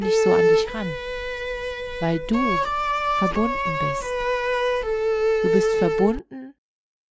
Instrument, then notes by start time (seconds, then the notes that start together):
viola
0.01 A4
0.65 B4
2.33 C#5
2.65 D5
3.35 C#5
4.02 B4
4.82 A4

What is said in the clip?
nicht so an dich ran weil du verbunden bist. Du bist verbunden